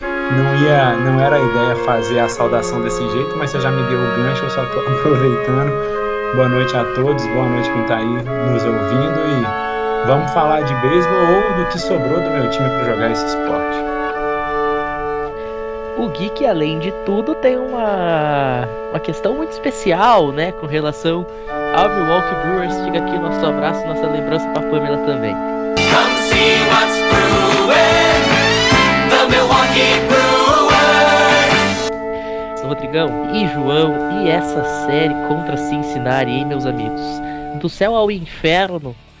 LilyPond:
<<
  \new Staff \with { instrumentName = "flute" } { \time 4/4 \tempo 4 = 51 cis''2. dis''4~ | dis''2 cis''4 e''4 | fis''4 gis''4 e''4 fis''4~ | fis''4 e''2.~ |
e''2~ e''16 fis''4. e''16~ | e''1~ | e''1 | fis''1 | }
  \new Staff \with { instrumentName = "oboe" } { \time 4/4 gis'4 ais'8 c''8 cis''2~ | cis''4 c''4 gis'4 cis''4~ | cis''4 d''4 e''4. d''16 cis''16 | d''4 cis''2.~ |
cis''2~ cis''16 d''4 a'8.~ | a'1~ | a'1~ | a'1 | }
  \new Staff \with { instrumentName = "clarinet" } { \time 4/4 f'2 gis'4 ais'4 | gis'4. fis'8 e'4 gis'4 | a'4 b'4 a'2~ | a'1~ |
a'2.~ a'16 d'8.~ | d'16 cis'2.~ cis'8.~ | cis'1 | d'1 | }
  \new Staff \with { instrumentName = "bassoon" } { \time 4/4 cis'8 c'8 ais4 f4 fis4 | gis2 cis4 cis'4 | a4 b4 cis'4 d'4 | d4 a2.~ |
a2~ a16 d8 e8 fis8 g16~ | g16 a2.~ a8.~ | a1 | d1 | }
>>